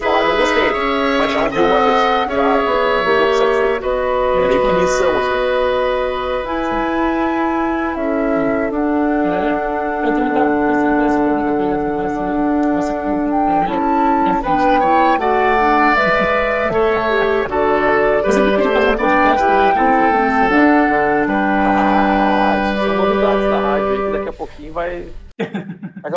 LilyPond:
<<
  \new Staff \with { instrumentName = "flute" } { \time 4/4 \tempo 4 = 79 e''2 fis''4 e''4~ | e''4 dis''2.~ | dis''8 gis''2 e''4 fis''8~ | fis''1~ |
fis''4. g''8 a''4 g''4 | fis''4 e''2 d''4~ | d''4 g''2 fis''4 | g''2 d''2 | }
  \new Staff \with { instrumentName = "oboe" } { \time 4/4 b'4 cis''4 dis''4 cis''4~ | cis''4 b'2.~ | b'2~ b'8 a'4.~ | a'1~ |
a'2. b'8 cis''8 | d''2 cis''4 a'4 | b'8 c''8 d''8 b'8 a'2 | b'1 | }
  \new Staff \with { instrumentName = "clarinet" } { \time 4/4 gis'2 a'4 gis'4 | g'4 fis'2.~ | fis'8 e'2. d'8~ | d'1~ |
d'2 e'4 d'8 e'8 | fis'8 d'8 b'4 a'8 g'8 fis'4 | g'4 d'8 g'8 e'8 c'8 d'4~ | d'2 g'2 | }
  \new Staff \with { instrumentName = "bassoon" } { \time 4/4 e'8 dis'8 cis'4 c'4 cis'8 b8 | ais4 b2.~ | b8 e'2 cis'4 d'8~ | d'4. d2~ d8 |
d'2 cis'4 b4 | a4 gis4 a4 d4 | g8 a8 b8 e'8 c'8 a8 d'8 d8 | g1 | }
>>